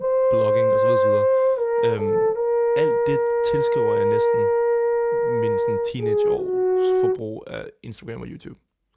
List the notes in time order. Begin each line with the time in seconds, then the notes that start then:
0.00 C5
1.57 A#4
1.97 A4
2.35 A#4
5.99 G#4
6.37 F#4